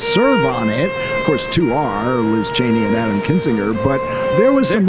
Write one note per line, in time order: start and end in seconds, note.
0.00 0.51 A#4
0.51 1.57 C5
1.60 3.72 A#4
3.73 4.77 C5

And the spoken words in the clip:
serve on it. Of course, two are Liz Cheney and Adam Kinzinger, but there was some